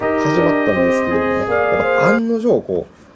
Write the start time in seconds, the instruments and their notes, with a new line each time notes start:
0.00 tuba D#4, trombone G4, horn A#4, trumpet D#5
0.38 tuba D4
0.73 tuba C4, horn C5
1.10 trombone G#4
1.47 tuba A#3, horn D5, trumpet F5
1.82 horn C5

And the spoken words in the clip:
始まったんですけれどもね。やっぱ案の定こ